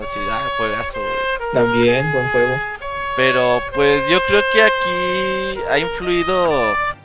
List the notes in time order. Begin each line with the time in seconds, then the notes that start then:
0.00 C#5
0.93 C5
1.39 A#4
1.86 G#4
2.80 C#5
3.72 C5
5.55 A#4
6.02 D#5
6.49 D5